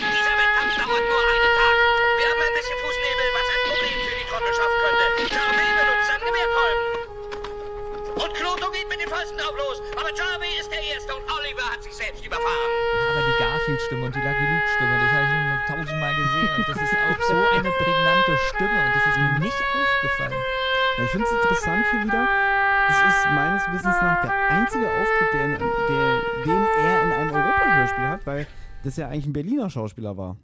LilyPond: \new Staff \with { instrumentName = "oboe" } { \time 4/4 \tempo 4 = 68 gis'4 ais'2 b'4~ | b'4 ais'4 gis'4 ais'4 | gis'1~ | gis'2 ais'2 |
gis'2 dis''4 gis'8 ais'8 | c''4 gis'4 cis''4 c''4 | ais'8 gis'8 g'2 f'8 g'8 | a'4 ais'4 a'4 g'4 | }